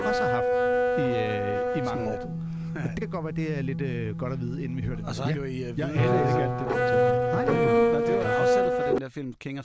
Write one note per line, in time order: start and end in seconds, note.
0.00 2.23 B3
2.23 5.96 E3
5.96 6.71 B2
6.73 7.48 B3
7.50 8.23 A#3
8.23 8.98 B3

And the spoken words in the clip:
også har haft i, øh, i mange Snedigt. år. Og det kan godt være, det er lidt øh, godt at vide, inden vi hører det. Og så er han jo i uh, Jeg anede ikke alt det, du fortalte nu. Så Nej, det, Nej, nej, det er var afsættet for den der film King of